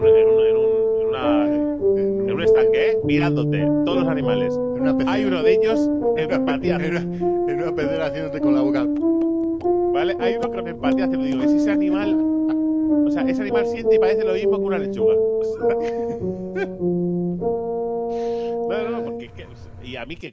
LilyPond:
\new Staff \with { instrumentName = "tuba" } { \time 4/4 \tempo 4 = 100 a2 d'4 g4 | a4 d4 d'8 c'8 b4 | c'4 a8 d'8 ais8 c'8 f4 | f'4 cis'4 d'4 e'4 |
f'4 ais4 c'4 d'4 | dis'4. d'8 c'8 ais8 a4 | g4 a4 ais4 fis4 | f4 ais2. | }